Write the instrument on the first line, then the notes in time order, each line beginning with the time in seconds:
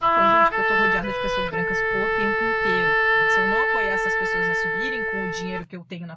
oboe
0.01 E4
0.51 A4
1.03 B4
1.51 A4